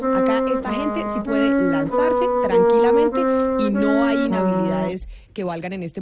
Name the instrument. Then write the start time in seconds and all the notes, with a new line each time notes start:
bassoon
0.00 C4
0.65 G#3
1.24 C#4
1.90 B3
2.49 A#3
3.11 C4
3.72 C#4
4.29 F#3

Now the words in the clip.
Acá esta gente sí puede lanzarse tranquilamente y no hay inhabilidades que valgan en este